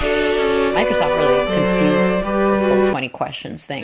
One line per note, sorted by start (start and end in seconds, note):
0.00 0.37 D4
0.00 1.10 F#4
0.00 0.72 A4
0.00 2.93 D5
0.37 0.74 C#4
0.72 1.47 B3
0.72 1.46 B4
1.10 1.46 G4
1.46 2.21 F#3
1.46 2.20 A4
1.46 2.23 C5
2.23 2.93 G3
2.23 2.60 G4
2.23 2.93 B4
2.60 2.93 F#4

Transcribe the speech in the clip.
Microsoft really confused this whole 20 questions thing.